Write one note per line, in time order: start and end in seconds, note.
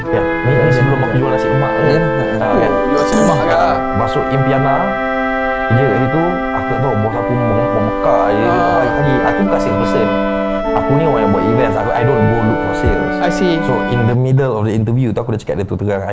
0.00 1.18 E3
0.00 2.37 E4
0.06 1.20 G#4
0.06 1.24 B4
1.20 2.38 A3
1.20 2.38 A4
1.20 2.39 C5
2.37 3.56 B3
2.37 3.55 D4
2.37 8.86 G4
2.37 3.56 D5
3.56 7.09 C4
3.56 7.10 C4
3.56 7.09 E5
7.10 9.45 B3
7.10 10.63 D4
7.10 8.27 D5
8.27 9.44 G5
8.86 9.45 A4
9.44 10.62 G3
9.44 10.62 B4
9.44 11.79 E5
10.62 11.79 A3
10.62 11.78 C#4
10.62 13.54 A4
11.78 12.38 D3
11.78 14.13 D4
11.78 14.15 F#5
12.38 12.97 E3
12.97 13.56 F#3
13.54 14.15 G3
13.54 14.13 B4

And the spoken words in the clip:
Ya, ni, ni sebelum aku jual nasi lemak kan. Yalah, ha, ha. Ah, kan? Oh, jual nasi lemak ke? Ah, masuk Impiana kerja kat situ, aku tak tahu bos aku mem- memekak je Ah. hari-hari. Aku bukan sales person. Aku ni orang yang buat events. Aku I don't go look for sales. I see. So in the middle of the interview tu aku dah cakap dia tu terang I